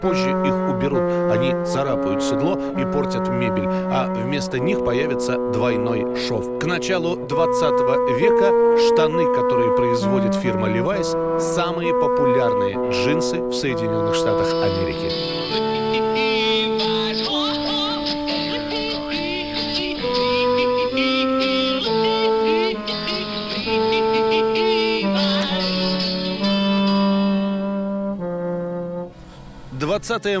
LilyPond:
\new Staff \with { instrumentName = "bassoon" } { \time 4/4 \tempo 4 = 66 fis4 f4 cis4 fis4~ | fis4 b,2. | b4 ais4 b4 g8 fis8 | e4 b4 b,4 e4~ |
e4 a2 d'4~ | d'2 b4 c'4 | a4 gis4 a4. g8 | fis4 g2 f4 | }